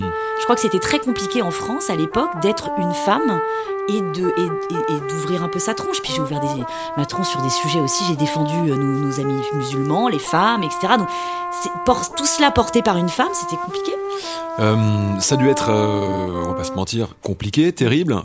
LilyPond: \new Staff \with { instrumentName = "trombone" } { \time 4/4 \tempo 4 = 114 a'2 g'2 | f'8 e'8 d'4 a'4 g'4 | a'8 g'8 a'8 g'2 c'8 | d'8 e'4 f'2 d'8~ |
d'8 g'4 gis'4 g'4 f'8~ | f'2. e'4~ | e'4 f'4 g'4 e'4~ | e'4 d'2 c'4 | }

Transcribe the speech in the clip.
Hmm. Je crois que c'était très compliqué en France à l'époque d'être une femme et de et, et, d'ouvrir un peu sa tronche. Puis j'ai ouvert des, ma tronche sur des sujets aussi. J'ai défendu euh, nos, nos, amis musulmans, les femmes, etc. Donc tout cela porté par une femme, c'était compliqué. Euh, ça a dû être, euh, on va pas se mentir, compliqué, terrible.